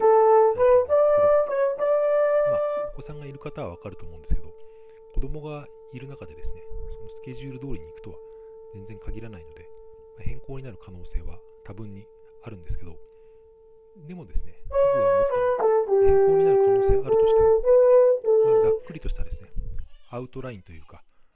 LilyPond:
\new Staff \with { instrumentName = "horn" } { \time 4/4 \tempo 4 = 102 a'4 b'8 d''4 cis''8 d''4~ | d''4 a'2.~ | a'1~ | a'1~ |
a'1~ | a'1~ | a'4 cis''4 b'8 a'8 g'4~ | g'4 a'4 b'4 a'4 | }